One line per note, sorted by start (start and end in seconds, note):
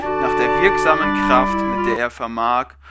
0.00 1.00 D3
0.00 0.98 F#4
0.00 1.94 D5
0.00 0.97 A5
0.98 1.96 G3
0.98 1.46 D4
0.98 1.96 B5
1.48 1.72 E4
1.74 1.96 F4